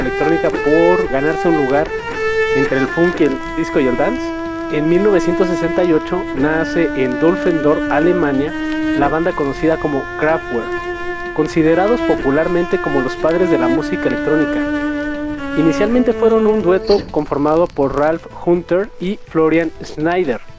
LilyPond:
\new Staff \with { instrumentName = "cello" } { \time 4/4 \tempo 4 = 113 g'4 a'4 g'4. a'16 ais'16 | a'4 g'8 f'8 e'2~ | e'1 | d'1 |
dis'4 f'2.~ | f'2 e'4 f'4~ | f'4 e'4 d'2~ | d'4 cis'4 a2 | }